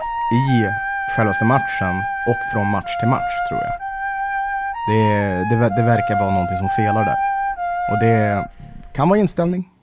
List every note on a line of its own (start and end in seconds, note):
0.00 0.47 A#5
0.47 2.83 G5
2.83 3.77 F5
3.79 4.73 G5
4.73 5.20 A#5
5.20 5.67 G#5
5.68 6.61 F5
6.61 7.55 G5
7.55 8.50 F5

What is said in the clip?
i självaste matchen och från match till match, tror jag. Det, det, det verkar vara någonting som felar där. Och det kan vara inställning.